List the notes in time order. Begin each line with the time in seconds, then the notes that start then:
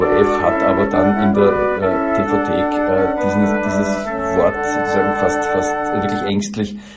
0.00 D4 F#4 A4 D5
0.41 E4 E5
0.48 C#4
0.91 D4 F#5
1.13 C#4 E4
1.33 B3 F#4 B4 D5
1.81 C#4 E4 A4 E5
2.25 D4 F#5
2.93 C#4
3.16 B3 B4
3.41 A3
3.59 G3 E5
4.03 A3 C#4 A4
4.51 D3 D4 F#5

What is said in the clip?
ORF hat aber dann in der äh, TV-Thek äh, diesen, dieses Wort sozusagen fast, fast wirklich ängstlich